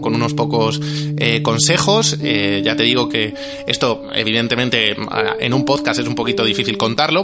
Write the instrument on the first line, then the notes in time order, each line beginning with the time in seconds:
tuba
0.00 D3
2.19 D4
3.29 C#4
5.13 A3
5.48 D4
6.22 G3